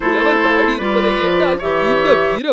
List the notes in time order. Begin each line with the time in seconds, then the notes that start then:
0.00 A3 E4 A4 C5
0.77 G3 F4 B4 D5
1.21 F3
1.58 E3 G4 C#5 E5